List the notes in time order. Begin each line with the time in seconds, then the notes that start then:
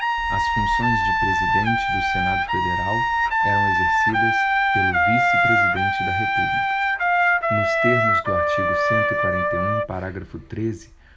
0.00 A#5
0.82 A5
1.64 G5
2.48 A#5
3.30 A5
4.13 G5
4.92 F5
5.75 G5
6.99 F5
7.41 E5
8.25 D5